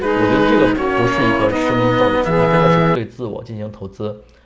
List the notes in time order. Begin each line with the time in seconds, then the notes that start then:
0.00 G#3 D#4 G#4 B4
0.74 A#3 C#4 F#4 C#5
1.16 E4
1.49 B3 D#4 D#5
2.24 E3 G#4 E5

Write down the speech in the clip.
我觉得这个不是一个生造的词，它真的是对自我进行投资。